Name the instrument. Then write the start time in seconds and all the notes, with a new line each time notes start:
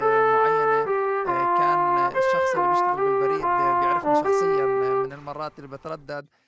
trombone
0.00 A4
0.85 G4
1.26 F4
2.14 C5
2.55 F4
2.97 G4
3.42 F4
4.03 D4
4.24 G4